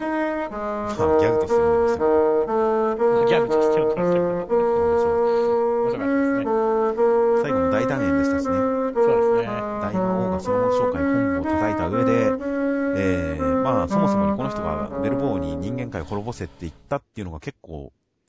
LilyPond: \new Staff \with { instrumentName = "bassoon" } { \time 4/4 \tempo 4 = 121 dis'4 gis4 dis4 ais4 | dis4 a4 ais4 dis4 | f4 ais2. | cis'4 a4 ais4 c'4 |
cis'4 c'4 ais4 gis4 | fis4 b4 cis'4 dis'4 | c'4 cis'2 c'4 | g4 gis4 cis2 | }